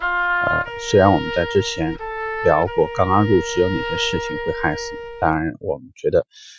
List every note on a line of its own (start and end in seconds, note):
0.00 0.65 F4
0.65 1.98 A#4
1.99 2.65 A4
2.65 5.32 A#4